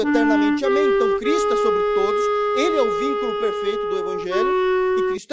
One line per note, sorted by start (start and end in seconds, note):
0.00 0.61 D4
0.61 1.21 G4
1.21 4.27 G#4
4.28 5.18 F#4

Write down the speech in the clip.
eternamente. Amém. Então, Cristo é sobre todos, Ele é o vínculo perfeito do Evangelho, e Cristo